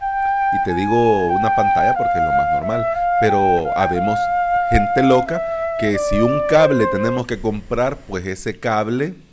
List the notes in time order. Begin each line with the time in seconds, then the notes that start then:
0.00 G5
0.67 G#5
1.29 G5
1.95 F5
2.61 E5
2.94 F5
3.27 G5
3.63 F5
3.78 G5
3.94 F5
5.26 E5
5.92 D5
6.57 C5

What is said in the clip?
Y te digo una pantalla porque es lo más normal, pero habemos gente loca que si un cable tenemos que comprar, pues ese cable